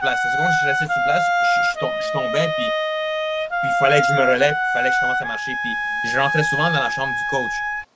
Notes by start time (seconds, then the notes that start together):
0.00 F#5
0.87 F5
1.75 D#5
3.49 F5
4.37 F#5
5.23 G#5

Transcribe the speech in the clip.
place. Parce que quand je restais sur place, je, je je tombais, puis puis il fallait que je me relève, il fallait que je commence à marcher. Puis je rentrais souvent dans la chambre du coach.